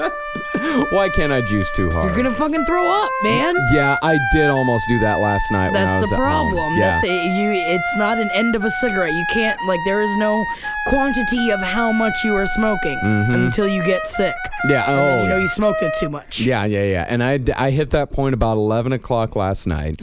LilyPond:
\new Staff \with { instrumentName = "trumpet" } { \time 4/4 \tempo 4 = 119 d''1~ | d''4 e''4 c''4 f''4 | g''4 a''2. | ais''4 a''4 f''2~ |
f''4 fis''4 gis''4 ais''4~ | ais''4 gis''4. fis''4.~ | fis''2. dis''4 | f''8 fis''16 gis''16 f''2 dis''4 | }